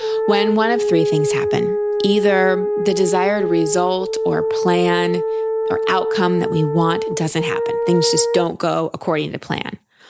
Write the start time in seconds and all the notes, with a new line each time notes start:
0.00 A4
0.56 G#4
3.97 A4
7.34 A#4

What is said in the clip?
when one of three things happen. Either the desired result or plan or outcome that we want doesn't happen. Things just don't go according to plan.